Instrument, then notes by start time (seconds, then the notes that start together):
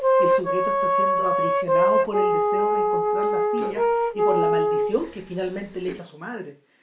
saxophone
0.00 C5
0.42 C#5
1.65 C5
2.08 G#4
3.74 A#4
4.13 G#4